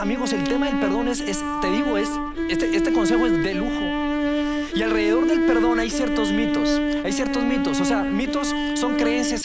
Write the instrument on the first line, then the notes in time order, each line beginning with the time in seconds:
viola
0.02 C#4
1.17 D4
2.36 E4
3.51 D4
4.71 E4
5.91 D4
7.06 C#4
8.25 D4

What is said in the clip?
amigos, el tema del perdón es, te digo, es, este, este consejo es de lujo. Y alrededor del perdón hay ciertos mitos, hay ciertos mitos, o sea, mitos son creencias